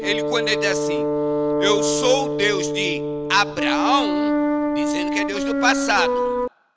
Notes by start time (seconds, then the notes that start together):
0.00 D3
3.55 D4
5.31 C#4
5.93 B3